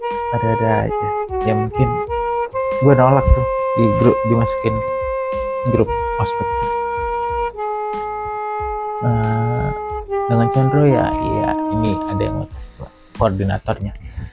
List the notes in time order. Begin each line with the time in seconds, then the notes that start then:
0.00 A#4
0.84 G#4
1.26 F#4
1.70 G#4
2.06 A#4
2.52 C5
5.84 A#4
7.53 G#4
10.05 G4
10.84 D#4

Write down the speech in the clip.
ada-ada aja. Ya mungkin gue nolak tuh di grup dimasukin grup ospek. Uh, dengan Condro ya iya ini ada yang buat koordinatornya.